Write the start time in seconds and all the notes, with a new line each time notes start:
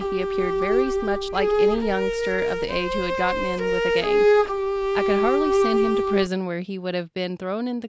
0.00 G4
1.34 G#4
1.81 A#4
2.69 C5
3.58 A#4
4.01 G#4
4.47 G4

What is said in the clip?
He appeared very much like any youngster of the age who had gotten in with a gang. I could hardly send him to prison where he would have been thrown in the